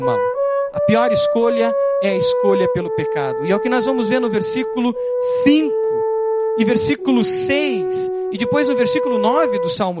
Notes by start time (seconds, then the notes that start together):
0.00 B4
0.33 C#5
0.73 D5
1.40 C#5
2.08 B4
2.78 A4
4.92 B4
5.58 A4
6.98 F#4
8.37 B4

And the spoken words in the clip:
mal. A pior escolha é a escolha pelo pecado. E é o que nós vamos ver no versículo 5 e versículo 6 e depois no versículo 9 do Salmo